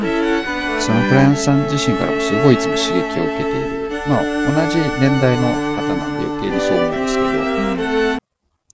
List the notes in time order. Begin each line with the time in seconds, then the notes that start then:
0.00 C#4 E4 A4 E5
0.22 F#5
0.45 B3 D4 B4
0.66 A3
0.86 G3 G5
1.29 A3 C#4 A4 E5
3.89 D4 F#5
5.18 D3
6.48 B3 G4 D5
6.91 C4 E5
7.35 A#3
7.76 A3 A4 F#5